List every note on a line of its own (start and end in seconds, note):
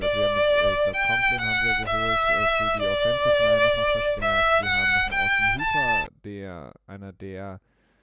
0.01 0.93 D5
0.93 1.38 G5
1.38 1.85 F#5
1.86 2.79 E5
2.79 4.18 D5
4.21 4.62 E5
4.62 5.09 F#5
5.11 5.58 G5
5.58 6.05 A5